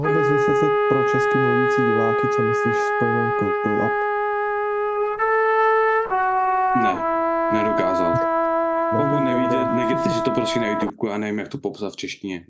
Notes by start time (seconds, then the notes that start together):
0.04 G#4
5.19 A4
6.09 F#4
6.94 E4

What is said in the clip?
Mohl bys vysvětlit pro česky mluvící diváky, co myslíš s pojmem up? Ne, nedokázal. Pokud nevíte, nejděte si to prostě na YouTube, já nevím, jak to popsat v češtině.